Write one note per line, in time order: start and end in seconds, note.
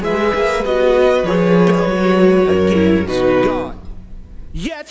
0.00 0.32 G#3
0.00 0.61 G#4
0.00 2.46 B4
0.00 0.64 E5
0.34 0.65 A#3
0.64 1.23 B3
0.64 1.25 F#4
0.64 1.25 D#5
1.23 1.83 F3
1.23 1.86 G#4
1.23 3.07 C#5
1.85 2.46 F#3
1.85 2.74 F#4
2.46 3.07 F#2
2.46 3.06 A#4
2.74 3.04 E4
3.06 3.67 B2
3.06 3.68 D#4
3.06 3.66 F#4
3.06 3.68 B4